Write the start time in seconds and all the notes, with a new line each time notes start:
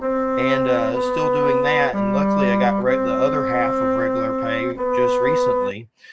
0.00 C4
0.94 B3
1.93 G3
2.84 C4
4.76 B3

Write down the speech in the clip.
and uh, still doing that. And luckily, I got re- the other half of regular pay just recently,